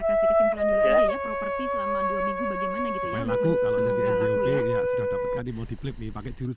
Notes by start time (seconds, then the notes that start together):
0.00 E5
0.56 D#5
1.08 C#5
3.26 B4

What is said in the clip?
kasih kesimpulan dulu Jelas? aja ya, properti selama dua minggu bagaimana gitu Supaya ya laku men- kalau semoga jadi laku NJOP ya. ya. sudah dapatkan nih mau di flip nih pakai jurus